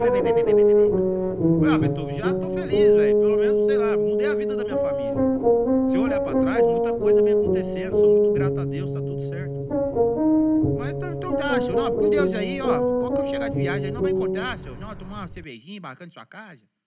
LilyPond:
\new Staff \with { instrumentName = "tuba" } { \time 4/4 \tempo 4 = 133 b8 ais8 gis4 fis4 e8 dis8 | cis4 fis4 gis2~ | gis2~ gis8 cis'4 c'8 | ais8 c'4 cis'8 c'8 ais4 gis8~ |
gis8 fis4 gis4 cis4.~ | cis4. cis'8 ais8 dis'4 cis8~ | cis4 cis'8 b8 ais8 gis8 fis4 | b4 cis'4 cis4 fis4 | }